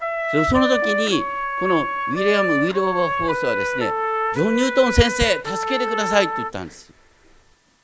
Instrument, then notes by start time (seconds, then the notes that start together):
trumpet
0.00 E5
0.54 D5
1.10 C#5
2.15 D5
2.74 C#5
3.28 B4
3.80 A4
4.35 B4
5.44 A4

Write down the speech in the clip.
その時にこのウィリアム・ウィルバーホースはですねジョン・ニュートン先生助けてくださいって言ったんです。